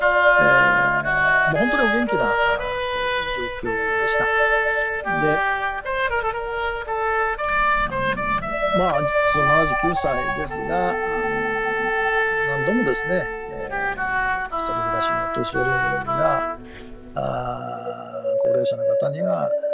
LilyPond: \new Staff \with { instrumentName = "oboe" } { \time 4/4 \tempo 4 = 116 f'2 fis'4 gis'4 | ais'4 b'2 a'4~ | a'4.~ a'16 g'4. c''8 ais'16 | a'16 ais'4 a'4 d''4 c''8 d''16~ |
d''16 e''4 d''2 cis''8.~ | cis''16 a'2.~ a'8.~ | a'2~ a'8 g'8 fis'4 | e'2 fis'4 e'4 | }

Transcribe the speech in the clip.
えー、もう本当にお元気なこう状況でした。で、あの、まあ、その79歳ですが、あの、何度もですね、えー、一人暮らしのお年寄りが、あ高齢者の方には